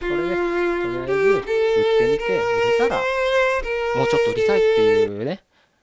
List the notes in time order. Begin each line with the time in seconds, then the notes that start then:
0.01 F4
1.06 G4
1.46 A4
2.19 A#4
2.90 C5
3.63 A#4
4.35 A4